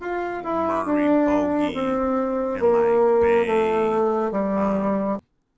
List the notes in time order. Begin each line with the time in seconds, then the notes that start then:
0.00 F4
0.43 E4
0.85 D4
1.74 C4
2.59 A#3
3.45 A3
4.31 G3